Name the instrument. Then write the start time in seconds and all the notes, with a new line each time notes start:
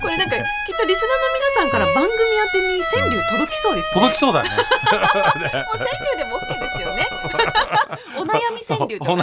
violin
0.00 G#5
0.71 E5
1.40 C#5
2.08 F#5
2.78 E5
3.49 D#5
4.16 G#5
5.57 F#5